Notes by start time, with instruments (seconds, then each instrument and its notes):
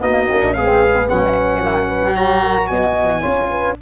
0.00 tuba B3, trombone D#4, horn F#4, trumpet D#5
0.30 tuba A#3
0.53 tuba G#3, trombone G#4, horn B4, trumpet F5
1.09 tuba F#3, trombone C#4, trumpet F#5
1.62 horn A#4
1.87 horn B4
2.15 trombone F#4, horn C#5, trumpet A#5
2.42 horn A#4
2.67 tuba B3, horn D#5, trumpet G#5
3.21 tuba C#4, trombone F4, horn C#5
3.49 horn B4